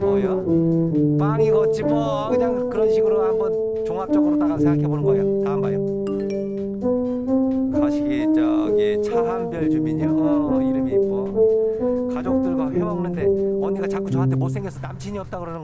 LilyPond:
\new Staff \with { instrumentName = "tuba" } { \time 4/4 \tempo 4 = 132 g8 fis8 e4 d4 a4 | d'8 cis'8 b4 a2~ | a4 d'4 d4 g4~ | g2. b4 |
c'4 d'4 dis'4 gis4 | ais4 dis4 dis'8 d'8 c'4 | g4 a4 b4 c'4 | f4 g2 c4 | }